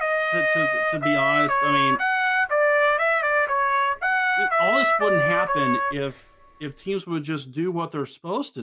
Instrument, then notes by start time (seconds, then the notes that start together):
trumpet
0.00 D#5
1.01 E5
1.48 C#5
1.99 F#5
2.50 D5
2.98 E5
3.22 D5
3.47 C#5
4.01 F#5
4.50 E5
4.99 D5
5.47 C#5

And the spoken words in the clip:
to to to be honest, I mean, it, all this wouldn't happen if if teams would just do what they're supposed to